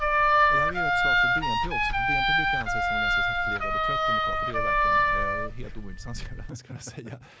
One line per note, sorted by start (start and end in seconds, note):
0.00 0.71 D5
0.74 1.41 F5
1.41 1.65 A#5
1.70 1.92 G#5
1.92 2.64 G5
2.65 3.60 F5
3.60 4.53 D#5
4.53 5.48 D5